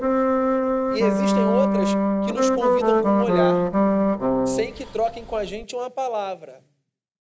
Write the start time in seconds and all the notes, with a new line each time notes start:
0.00 C4
0.99 G3
2.35 C4
2.60 B3
2.80 A3
3.02 G3
3.26 F3
3.71 G3
4.18 C3